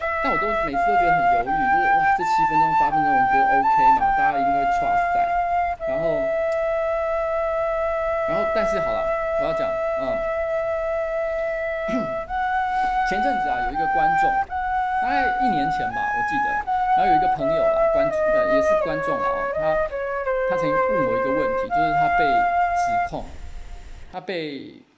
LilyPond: \new Staff \with { instrumentName = "flute" } { \time 4/4 \tempo 4 = 83 e''4 f''4 g''4 a''4 | g''4 a''8 g''8 f''2 | e''1~ | e''1~ |
e''4 fis''2 g''4 | fis''2 gis''4 fis''4 | e''4 dis''4 cis''4 dis''8 cis''8 | c''2 f''2 | }